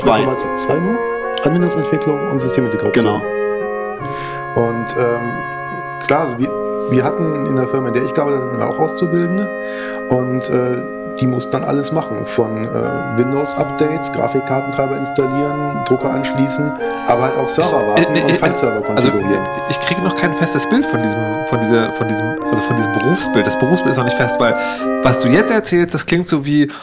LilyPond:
<<
  \new Staff \with { instrumentName = "trumpet" } { \time 4/4 \tempo 4 = 75 cis''2. dis''4~ | dis''4 cis''2. | dis''1~ | dis''1 |
f''1~ | f''4 g''4 gis''4 f''8 e''8 | gis''2 g''2 | gis''8 g''8 gis''4 g''8 f''8 dis''4 | }
  \new Staff \with { instrumentName = "horn" } { \time 4/4 gis'4 ais'8 c''8 cis''2 | c''4 gis'2.~ | gis'1~ | gis'1~ |
gis'1~ | gis'4 ais'4 c''4 gis'4 | cis''4 ais'2.~ | ais'4 c''4 d''4 c''4 | }
  \new Staff \with { instrumentName = "trombone" } { \time 4/4 f'4. fis'8 gis'4 ais'4 | gis'8 fis'8 f'2. | c'1~ | c'1 |
cis'2. f'4 | dis'4 cis'4 dis'4 cis'8 dis'8 | f'2 dis'2 | f'4 dis'4 d'4 g'4 | }
  \new Staff \with { instrumentName = "tuba" } { \time 4/4 cis'8 c'8 ais4 gis4 fis4 | gis4 cis2. | gis1~ | gis1 |
cis'4 cis2 cis'4 | c'4 ais4 gis4 cis'4 | cis4 d'4 dis'2 | d'4 c'4 b4 c'4 | }
>>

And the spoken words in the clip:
Fachinformatik zwei nur, Anwendungsentwicklung und Systemintegration. Genau. Und ähm, klar, also wir, wir hatten in der Firma, in der ich gearbeitet habe, auch Auszubildende und äh, die mussten dann alles machen, von äh, Windows-Updates, Grafikkartentreiber installieren, Drucker anschließen, aber halt auch Server warten Äh, äh, und äh, File-Server konfigurieren. Also, ich kriege noch kein festes Bild von diesem, von dieser, von diesem, also von diesem Berufsbild. Das Berufsbild ist noch nicht fest, weil was du jetzt erzählst, das klingt so wie,